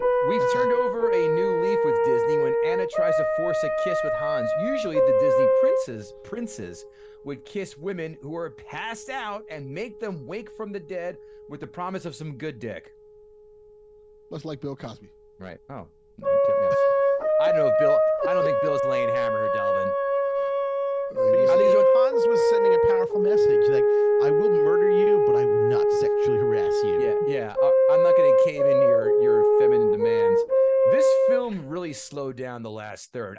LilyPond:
\new Staff \with { instrumentName = "horn" } { \time 4/4 \tempo 4 = 61 b'4 ais'2 dis''4~ | dis''4 c''4 gis'2~ | gis'1~ | gis'1~ |
gis'8 cis''4 dis''4 cis''4.~ | cis''4. c''4 ais'4 gis'8~ | gis'1 | c''4 cis''8 gis'4 ais'8 c''4 | }